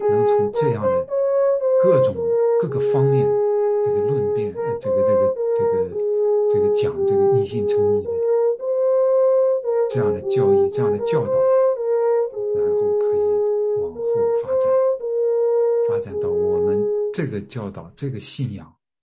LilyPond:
\new Staff \with { instrumentName = "horn" } { \time 4/4 \tempo 4 = 112 gis'4 ais'8 c''8 cis''4 c''4 | ais'4 gis'2.~ | gis'8 ais'8 c''4 ais'4 gis'4~ | gis'4 g'4 gis'4 ais'4 |
c''2 ais'8 gis'8 g'4 | gis'8 ais'8 c''4 ais'4 gis'4~ | gis'2 ais'4 c''4 | ais'2 gis'2 | }